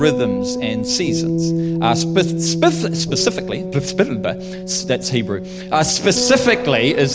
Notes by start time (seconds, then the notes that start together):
0.00 B3
1.03 E3
3.07 F#3
6.13 B3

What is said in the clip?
rhythms and seasons. Uh, spe- spe- specifically, that's Hebrew. Uh, specifically is